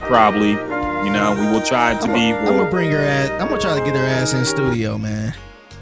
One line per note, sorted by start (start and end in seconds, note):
0.00 0.68 D#4
0.00 0.69 G4
0.00 3.74 A#4
0.00 0.67 D#5
0.68 1.37 D4
0.68 1.38 F4
0.68 1.35 F5
1.35 2.05 D#4
1.35 2.03 G5
2.05 2.39 A#3
2.05 2.72 D4
2.05 2.73 F5
2.41 2.73 G#3
2.72 3.41 G3
2.72 4.42 D#4
2.72 3.39 D#5
3.39 4.11 G#3
3.39 3.73 C#5
3.74 4.42 G#4
3.74 4.09 C5
4.09 4.74 D#3
4.09 4.74 A#4
4.42 4.74 C#4
4.42 4.74 G4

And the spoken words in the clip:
probably. You know, we will try to I'm be. gonna bring her ass. I'm gonna try to get her ass in studio, man.